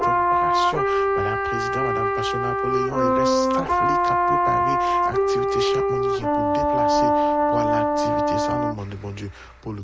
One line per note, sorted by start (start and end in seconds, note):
0.00 0.73 F4
0.75 2.92 G4
2.92 3.65 C4
3.68 5.13 F4
5.13 6.21 G4
6.21 8.77 D4